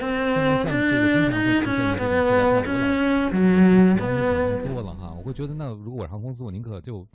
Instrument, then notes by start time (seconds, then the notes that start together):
cello
0.00 C4
0.70 D4
1.31 D#4
1.64 C#4
1.98 B3
2.65 C#4
3.31 F#3
3.99 B3